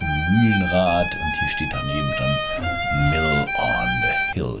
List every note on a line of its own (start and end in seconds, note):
0.00 0.85 G5
0.85 1.72 G#5
1.72 2.59 D#5
2.62 3.46 F5
3.46 4.33 G5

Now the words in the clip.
Mühlenrad und hier steht daneben dann Mill on the Hill.